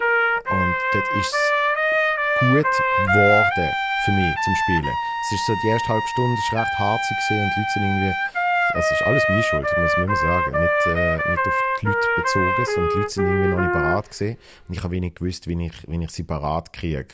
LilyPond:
\new Staff \with { instrumentName = "trumpet" } { \time 4/4 \tempo 4 = 137 ais'4 c''2 d''4 | dis''4 d''4 c''4 f''4 | g''2 a''4 ais''4~ | ais''2. g''4~ |
g''2. f''4 | dis''2 d''4 c''4 | d''4 dis''8 d''8 c''4 ais'4 | c''4 gis'4 g'4 f'4 | }